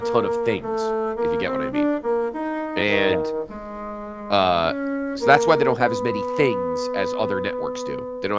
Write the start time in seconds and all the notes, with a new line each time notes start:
0.00 A#3
0.62 A3
1.15 A#3
1.45 C4
1.72 D4
2.02 A#3
2.33 D#4
2.86 D#3
3.49 G#3
4.62 C#4
5.19 A#3
5.76 B3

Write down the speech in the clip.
ton of things, if you get what I mean, and. Uh, so that's why they don't have as many things as other networks do. They don't